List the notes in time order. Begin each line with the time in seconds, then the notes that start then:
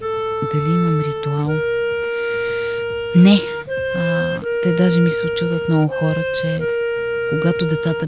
0.00 A4
1.45 A#4
3.67 C5
4.41 A#4
5.87 C5
6.59 A#4